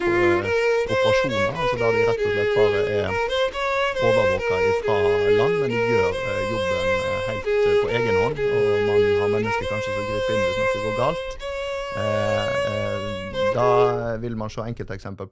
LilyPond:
\new Staff \with { instrumentName = "violin" } { \time 4/4 \tempo 4 = 137 f'4 ais'4 c''4 cis''8 b'8 | ais'4 gis'2 ais'8 c''8 | cis''4 c''4 ais'4 gis'4~ | gis'4 ais'4 c''2~ |
c''4 gis'4 ais'4 gis'4~ | gis'4. ais'8 c''2~ | c''2 cis''2~ | cis''2~ cis''8 c''8 gis'4 | }